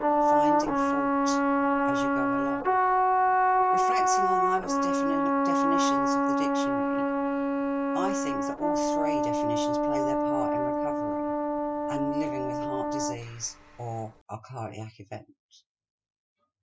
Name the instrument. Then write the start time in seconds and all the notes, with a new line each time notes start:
trombone
0.00 D4
0.68 C#4
2.64 F#4
4.62 C#4
8.57 D4